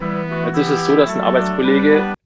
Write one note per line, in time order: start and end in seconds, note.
0.00 1.07 E3
0.00 0.26 G3
0.00 0.52 B3
0.00 0.28 E4
0.28 0.51 A3
0.28 0.55 F#4
0.51 1.04 B3
0.51 1.33 E4
0.51 1.08 G4
1.04 1.61 F#3
1.04 1.58 A3
1.04 1.62 A4
1.36 2.15 D4
1.61 1.88 G3
1.61 2.15 G3
1.61 2.15 B4
1.88 2.15 B3